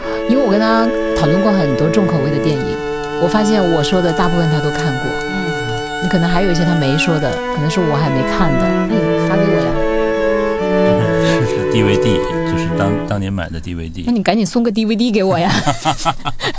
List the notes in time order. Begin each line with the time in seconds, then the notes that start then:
0.00 A3 E4 A4 C#5
1.71 A2
2.53 D3 D4 F#5
6.39 D4
6.81 C#4
7.22 B3 B4
7.62 A3
8.03 G#3 E4 E5
8.47 F#3
8.88 E3 A4 D5
9.30 G#4
9.72 A3 A4 C#5
10.15 G#3
10.58 F#3 D4 D5
10.99 E3 E4 C#5
11.41 D3 F#4 B4
12.29 E3 E4
12.67 D4 G#4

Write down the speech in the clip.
因为我跟他讨论过很多重口味的电影，我发现我说的大部分他都看过，嗯，你可能还有一些他没说的，可能是我还没看的，那你发给我呀，是是 DVD，就是当当年买的 DVD，那你赶紧送个 DVD 给我呀。